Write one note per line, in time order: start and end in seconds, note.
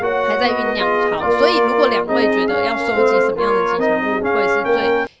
0.00 0.42 A#3
0.00 0.77 F#4
0.00 0.44 C#5
0.00 0.46 F#5
0.42 1.18 B3
0.42 0.64 B4
0.42 1.19 D#5
0.64 0.75 A#4
0.76 1.11 F4
0.76 1.19 G#4
1.11 1.21 D#4
1.19 2.09 A#3
1.19 2.06 F4
1.19 2.05 A#4
1.19 2.05 D5
2.05 2.50 C4
2.05 2.49 D#4
2.05 2.70 G#4
2.05 2.47 D#5
2.47 2.92 C#4
2.47 2.93 C#4
2.47 3.33 F5
2.76 2.94 A#4
2.92 3.36 A3
2.92 3.36 C4
2.92 3.35 C5
3.35 3.77 A#3
3.35 3.79 F4
3.35 4.00 A#4
3.35 3.79 C#5
3.77 4.20 C4
3.77 4.21 D#4
3.77 4.22 D#5
4.01 4.64 G#4
4.21 4.64 C#4
4.21 5.07 C#4
4.21 4.64 F5
4.64 5.07 A#3
4.64 5.07 A#4
4.64 5.07 G5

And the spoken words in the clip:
还在酝酿。好，所以如果两位觉得要收集什么样的吉祥物，会是最